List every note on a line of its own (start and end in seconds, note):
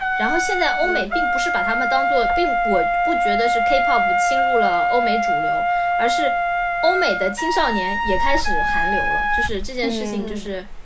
0.00 1.05 F#5
1.10 7.36 F5
7.36 8.42 A#5
8.44 9.48 G#5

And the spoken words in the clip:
然后现在欧美并不是把他们当做，并我不觉得是 K-pop 侵入了欧美主流，而是欧美的青少年也开始韩流了，就是这件事情嗯就是